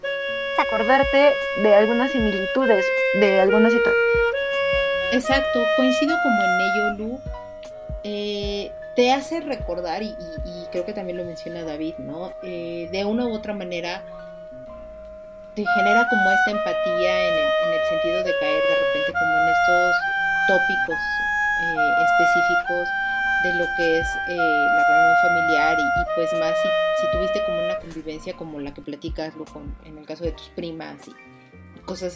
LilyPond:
\new Staff \with { instrumentName = "clarinet" } { \time 4/4 \tempo 4 = 69 cis''2. c''4 | ais'4 cis''4 dis''4 f''4 | dis''1~ | dis''1~ |
dis''2 f''8 fis''8 dis''4~ | dis''4 cis''4 f''4 g''4 | gis''4 f''4 g''2 | f''2 dis''2 | }